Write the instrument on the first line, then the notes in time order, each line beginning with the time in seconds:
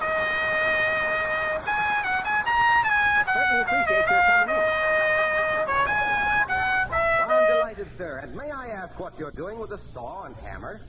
trumpet
0.00 D#5
1.65 G#5
2.03 F#5
2.24 G#5
2.45 A#5
2.84 G#5
3.26 F#5
3.66 F5
3.86 D#5
4.06 F5
4.47 D#5
5.67 C#5
5.86 G#5
6.47 F#5
6.91 E5
7.28 D#5